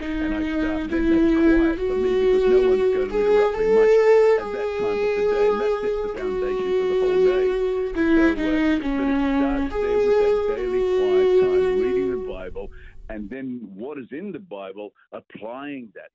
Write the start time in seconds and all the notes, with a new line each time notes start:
0.00 D#4
0.90 E4
1.77 F#4
3.10 G#4
3.54 A4
4.39 G#4
6.17 F#4
7.95 E4
8.36 D#4
8.81 C#4
9.70 G#4
10.56 F#4